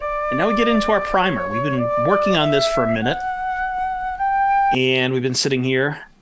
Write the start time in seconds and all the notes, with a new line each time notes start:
0.00 D5
1.18 C#5
1.77 D5
2.38 E5
2.99 F#5
4.18 G5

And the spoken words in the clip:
And now we get into our primer. We've been working on this for a minute. And we've been sitting here